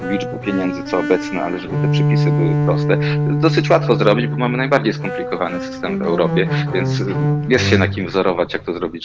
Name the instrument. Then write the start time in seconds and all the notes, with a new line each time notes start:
double bass
0.00 B3
0.44 C#4
0.85 D4
1.70 D3
5.02 B3
5.45 C4
5.84 G3
6.06 F3
6.26 E3
6.47 D3
6.70 C3
7.12 D3
7.53 G2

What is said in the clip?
liczbę pieniędzy co obecne, ale żeby te przepisy były proste. To jest dosyć łatwo zrobić, bo mamy najbardziej skomplikowany system w Europie, więc jest się na kim wzorować, jak to zrobić,